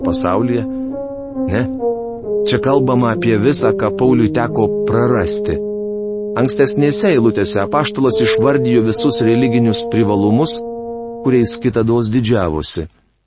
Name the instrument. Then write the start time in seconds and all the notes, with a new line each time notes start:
tuba
0.00 C4
0.90 C#4
1.34 C4
1.78 A#3
2.23 G#3
2.67 G3
3.13 F3
3.59 G3
4.02 D#3
4.47 G#3
8.08 A3
8.96 A#3